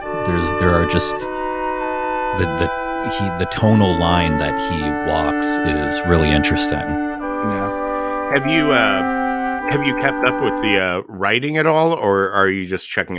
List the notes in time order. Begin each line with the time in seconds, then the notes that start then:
0.00 D3 F#4 D5 A5
1.19 D#4 B4 A#5
1.79 A5
2.40 E4 G5
3.57 C#4 A4 A5
4.78 D4 F#5
7.19 B3 G4 D5
8.41 C4 E5
9.00 F#5
9.60 B3 D4 G5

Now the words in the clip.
There's there are just the the he the tonal line that he walks is really interesting. yeah Have you uh have you kept up with the uh writing at all, or are you just checking